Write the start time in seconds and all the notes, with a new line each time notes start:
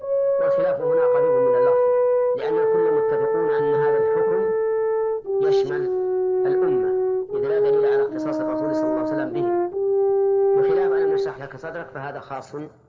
0.00 C#5
0.79 B4
2.40 A4
5.24 G4
5.65 F#4
7.29 G#4
8.08 D#4
9.30 F4
9.71 G4